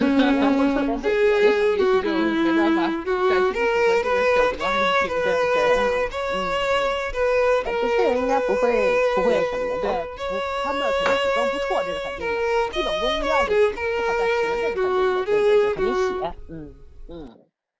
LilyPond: \new Staff \with { instrumentName = "violin" } { \time 4/4 \tempo 4 = 118 cis'2 gis'4. fis'8 | e'2 fis'4 ais'4 | b'4 cis''4 b'2 | cis''2 b'4 ais'4 |
b'1 | cis''1 | ais'4 dis''4 cis''8 gis'8 ais'4~ | ais'4 fis'4 gis'4 fis'4 | }